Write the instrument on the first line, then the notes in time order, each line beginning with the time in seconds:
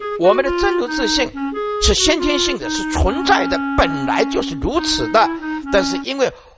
clarinet
0.00 G#4
0.21 F#4
0.43 F4
0.84 D#4
1.33 C#4
1.52 G#4
1.96 F#4
2.16 F4
2.58 D#4
3.01 C#4
4.74 D#4
5.18 E4
5.38 D#4
5.61 C#4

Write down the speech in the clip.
我们的真如自性是先天性的，是存在的，本来就是如此的。但是因为